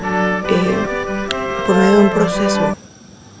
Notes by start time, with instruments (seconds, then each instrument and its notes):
0.00 cello F#3, trombone D4, oboe A4, flute D5
0.43 cello G3, trombone G4, oboe B4
0.64 cello A3, oboe C5
0.86 cello B3, oboe D5
1.06 cello G3, oboe B4
1.27 cello C4, oboe C5, flute E5
1.50 cello A#3
1.67 cello A3, trombone A4, flute F5
1.91 cello G3, flute E5
2.12 cello F3, flute D5
2.31 cello G3, trombone G4, oboe B4
2.53 trombone D4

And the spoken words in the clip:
eh, por medio de un proceso,